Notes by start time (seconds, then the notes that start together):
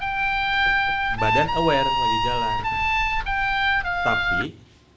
0.00 G5
1.17 A5
1.47 A#5
2.63 A5
3.25 G5
3.84 F5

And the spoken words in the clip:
Badan aware lagi jalan. Tapi